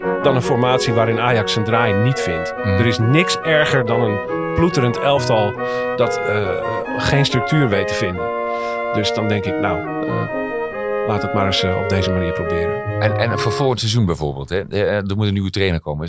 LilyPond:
<<
  \new Staff \with { instrumentName = "trumpet" } { \time 4/4 \tempo 4 = 140 fis'4 cis''2. | dis''4 e''4 dis''4 cis''4 | dis''4 e''8 dis''8 cis''2 | b'4 dis''4 f''4 fis''8 ais''8 |
gis''4 f''4 dis''4 f''4~ | f''2 fis''8 f''8 dis''4~ | dis''2 f''2 | dis''2. cis''4 | }
  \new Staff \with { instrumentName = "horn" } { \time 4/4 cis'4 fis'2 ais'4 | b'4 cis''4 b'4 ais'4 | b'2. ais'4 | fis'4 b'2 cis''4 |
dis''8 c''8 gis'8 ais'8 c''4 d''4~ | d''2 dis''4 ais'4 | gis'8 ais'8 c''4 cis''2~ | cis''2 c''4 gis'4 | }
  \new Staff \with { instrumentName = "trombone" } { \time 4/4 ais8 gis8 ais8 b8 cis'4 fis'4~ | fis'1~ | fis'4 b4 gis'4 fis'8 e'8 | dis'4 fis'4 gis'4 fis'8 f'8 |
dis'4 f'8 fis'8 gis'4 f'4~ | f'4 ais'4. gis'8 fis'8 f'8 | dis'4 gis'2 ais'4~ | ais'4 gis'4. fis'8 f'4 | }
  \new Staff \with { instrumentName = "tuba" } { \time 4/4 fis8 f8 fis8 gis8 ais4 fis4 | b4 ais4 b4 fis4 | b8 ais8 gis8 fis8 e4 fis4 | b,4 b4 ais8 gis8 ais4 |
c'4 cis'4 gis4 ais4~ | ais2 dis4 dis'8 cis'8 | c'8 ais8 gis4 cis'8 c'8 ais8 gis8 | fis4 gis4 gis,4 cis4 | }
>>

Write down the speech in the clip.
dan een formatie waarin Ajax zijn draai niet vindt. Mhm. Er is niks erger dan een ploeterend elftal dat eh, geen structuur weet te vinden. Dus dan denk ik, nou, eh, laat het maar eens eh, op deze manier proberen. En, en voor volgend seizoen bijvoorbeeld, hè, er moet een nieuwe trainer komen.